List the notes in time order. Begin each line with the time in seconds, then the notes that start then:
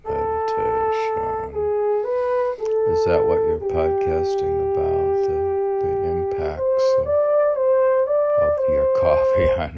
0.04 A4
1.52 G#4
2.03 B4
2.58 A4
3.60 G4
6.55 C5
7.05 D5
7.55 C5
8.06 D5
8.57 C5